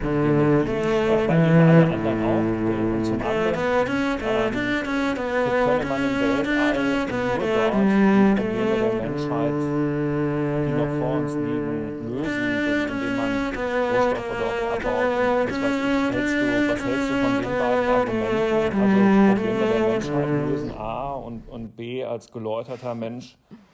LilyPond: \new Staff \with { instrumentName = "cello" } { \time 4/4 \tempo 4 = 93 d4 a4 e4 a,4~ | a,4 a8 b8 cis'8 a8 d'8 cis'8 | b4 cis'4 d'8 cis'8 b8 a8 | g4 a4 d2~ |
d2. d'4 | cis'4 b4 ais4 b4 | cis'4 d'4 cis'4 b4 | a4 g4 a4 d4 | }